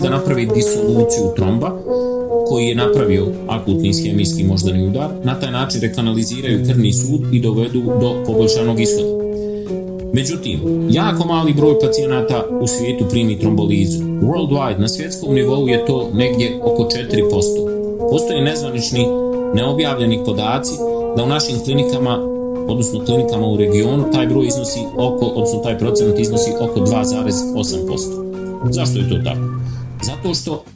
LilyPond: \new Staff \with { instrumentName = "tuba" } { \time 4/4 \tempo 4 = 65 fis8 gis8 ais8 fis8 b8 ais8 gis8 fis8 | e4 fis2 b,4~ | b,8 b8 a8 gis4 fis4 e8~ | e8 a4 b4 e4 fis8~ |
fis8 gis8 ais8 b8 ais8 gis4 ais8~ | ais8 b2 ais4 b8~ | b4 ais8 gis8 dis'8 cis'8 b8 ais8 | gis8 ais8 b4 fis4 b,4 | }